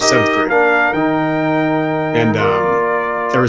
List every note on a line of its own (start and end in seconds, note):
0.00 0.47 D#4
0.00 0.47 G4
0.00 3.44 A#4
0.00 0.48 D#5
0.47 0.93 A#3
0.47 0.95 D4
0.47 0.93 F5
0.93 2.37 D#3
0.93 2.37 D#4
0.93 2.37 G5
2.37 3.44 A#3
2.37 3.44 F4
2.37 3.44 D5